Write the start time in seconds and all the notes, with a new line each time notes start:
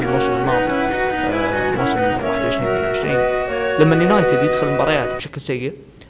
0.00 A#3 C#4 F#4 F#5
0.46 B3 D#4 B4
0.65 C#4 E4
0.90 D#4 F#4
1.10 B3 D#4
1.30 E4 G#5
1.52 D#4 F#4
1.75 C#4 E4 A#4 F#5
1.95 B3 D#4 B4
2.18 A#3 C#4 C#5 E5
2.39 G#3
2.59 F#3 F#4 A#4
3.04 B3 B4 D#5
3.47 A#3 C#5
3.90 B3 B4 D#5